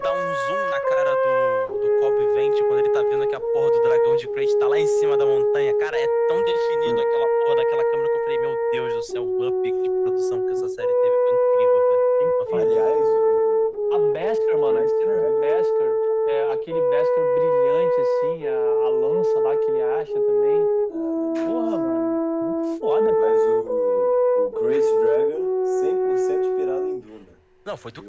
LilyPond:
\new Staff \with { instrumentName = "horn" } { \time 4/4 \tempo 4 = 71 cis''4 c''4 gis'2 | ais'4 gis'2 ais'4~ | ais'2~ ais'8. fis'4~ fis'16~ | fis'8. b'2 a'4~ a'16~ |
a'16 gis'8 a'2. b'16~ | b'4.~ b'16 a'2 gis'16~ | gis'8. e'2~ e'16 a'4 | b'4 a'4 fis'2 | }